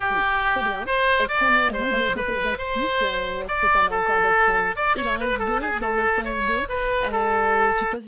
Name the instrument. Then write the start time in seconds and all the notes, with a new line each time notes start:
oboe
0.00 G4
0.86 C5
1.28 D5
1.73 C5
2.16 B4
2.58 C5
3.48 D5
3.90 A4
4.76 D5
4.96 C#5
5.19 B4
5.38 A4
5.61 G#4
5.80 A4
6.25 C#5
6.68 B4
7.11 A4